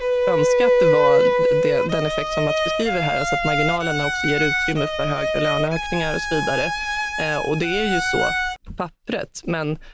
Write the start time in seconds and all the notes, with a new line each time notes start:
0.00 B4
1.89 D#5
2.84 F5
3.80 F#5
4.75 D#5
5.71 G#5
7.62 F#5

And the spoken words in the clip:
önska att det var det, den effekt som Mats beskriver här, alltså att marginalerna också ger utrymme för högre löneökningar och så vidare. Och det är ju så på pappret, men